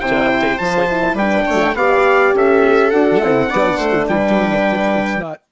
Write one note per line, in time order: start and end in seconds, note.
0.00 0.58 C3
0.00 0.58 E4
0.00 1.15 C5
0.00 0.58 G5
0.58 1.14 F3
0.58 0.88 F4
0.58 1.16 A5
0.88 1.18 E4
1.14 1.43 G3
1.14 1.44 B4
1.14 1.75 G5
1.20 1.76 D4
1.46 1.74 A3
1.46 1.75 C#5
1.74 2.32 B3
1.74 2.92 G4
1.74 2.35 D5
1.74 2.33 F5
2.34 2.92 C#4
2.34 3.49 A4
2.34 2.90 E5
2.90 3.21 D4
2.90 3.21 F#4
2.90 4.06 F#5
3.21 3.51 C4
3.21 3.47 E4
3.47 3.78 B3
3.47 5.22 D4
3.47 3.77 D5
3.77 4.07 A3
3.77 4.06 C5
4.08 5.23 G3
4.08 5.23 B4
4.08 5.23 G5